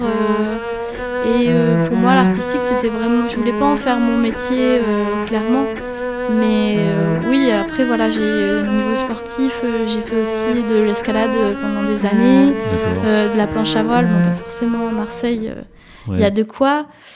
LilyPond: \new Staff \with { instrumentName = "cello" } { \time 4/4 \tempo 4 = 125 gis4 ais4 b4 e4 | fis4 b4 ais4 gis4 | cis'4 b8 a8 gis4 a4 | b2 e4 e'4 |
dis'4 d'4 c'4 ais4~ | ais4 a4 ais4 c'4 | cis'4 g4 a4 ais4 | dis4 f4 ais2 | }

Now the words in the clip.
euh, et euh, pour moi, l'artistique, c'était vraiment... Je voulais pas en faire mon métier, euh, clairement. Mais euh, oui, après, voilà, j'ai niveau sportif, euh, j'ai fait aussi de l'escalade euh, pendant des années. D'accord. Euh, de la planche à voile, bon, bah forcément à Marseille, euh, il Ouais. y a de quoi.